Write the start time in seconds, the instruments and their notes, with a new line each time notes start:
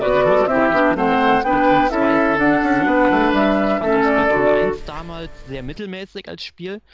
0.00 bassoon B3, clarinet F#4, oboe B4, flute D5
0.24 oboe A4
0.46 bassoon C4, clarinet E4, oboe G4, flute E5
0.72 bassoon B3, clarinet D4
0.95 bassoon A3, clarinet C4, oboe C5, flute F#5
1.43 bassoon B3, clarinet D4, oboe B4, flute G5
1.89 bassoon C#4, clarinet E4, oboe A4, flute E5
2.38 bassoon D4, clarinet D4, flute F#5
2.63 bassoon C#4
2.85 bassoon B3, oboe B4
3.10 bassoon A3
3.32 bassoon G3, flute E5
3.81 bassoon A3, clarinet C#4, oboe A4
4.04 flute D5
4.28 bassoon D3, clarinet F#4